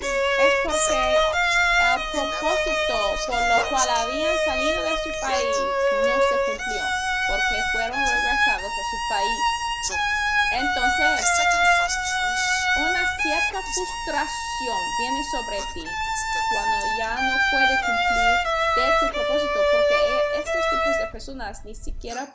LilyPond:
\new Staff \with { instrumentName = "violin" } { \time 4/4 \tempo 4 = 91 cis''4 dis''4 f''4 dis''4~ | dis''4 f''8 dis''2~ dis''8 | cis''2 fis''2 | gis''4 ais''2 gis''4 |
fis''4 f''4 fis''2 | gis''8 ais''2.~ ais''8 | a''2 g''4 f''4 | e''4 d''2 e''4 | }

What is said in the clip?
they Es porque el propósito por lo cual habían salido de su país no se cumplió, porque fueron regresados a su país. Entonces, una cierta frustración viene sobre ti cuando ya no puede cumplir de tu propósito, porque e- estos tipos de personas ni siquiera